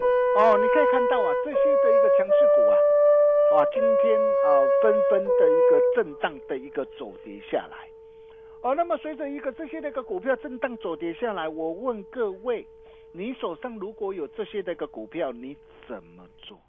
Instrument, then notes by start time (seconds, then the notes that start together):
horn
0.00 B4
1.51 C#5
2.28 D5
3.74 C#5
5.25 B4
5.99 A4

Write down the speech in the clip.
哦，你可以看到啊，这些的一个强势股啊，哇，今天啊纷纷的一个震荡的一个走跌下来。哦，那么随着一个这些的一个股票震荡走跌下来，我问各位，你手上如果有这些的一个股票，你怎么做？